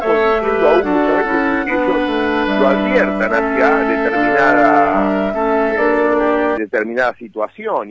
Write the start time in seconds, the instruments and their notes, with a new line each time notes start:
0.00 bassoon A3, clarinet A4, oboe C#5, flute E5
0.40 clarinet G4, oboe B4
0.81 bassoon D4, clarinet F#4, oboe A4, flute F#5
1.24 bassoon C#4, clarinet E4
1.66 bassoon B3, clarinet D4, oboe B4
2.06 bassoon A3
2.46 bassoon G3, flute E5
3.29 bassoon A3, clarinet C#4, oboe A4
4.10 bassoon D3, clarinet D4, flute F5
4.91 bassoon G3, oboe A#4, flute E5
5.32 bassoon A3, clarinet C#4, oboe A4
5.76 bassoon A#3, clarinet D4, flute D5
6.18 oboe G4